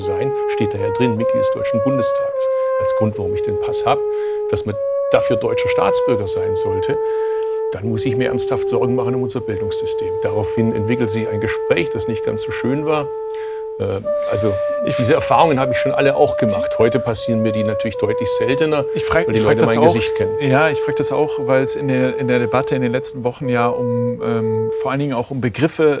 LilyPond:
\new Staff \with { instrumentName = "horn" } { \time 4/4 \tempo 4 = 77 gis'4 ais'8 c''8 cis''4 c''4 | gis'2 cis''4 b'4 | a'2 g'2 | a'1~ |
a'2 d''4. cis''8 | d''2 cis''4 b'4 | a'1~ | a'2 b'4 a'4 | }